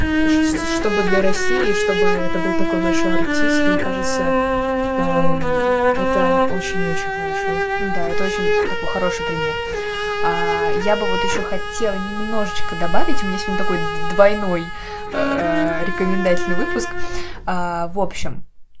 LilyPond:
\new Staff \with { instrumentName = "cello" } { \time 4/4 \tempo 4 = 111 dis'4 e'8 gis'8 fis'16 gis'16 fis'8 gis'4 | e'2 d'4 c'4~ | c'2 b4 c'4 | g'2. gis'4 |
ais'2 gis'2 | ais'4 gis'2.~ | gis'1 | cis'8 dis'8 f'2. | }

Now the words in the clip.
чтобы для России, чтобы это был такой большой артист, мне кажется, эм, это очень-очень хорошо. Да, это очень такой хороший пример. А, я бы вот еще хотела немножечко добавить. У меня сегодня такой двойной э, рекомендательный выпуск. А, в общем,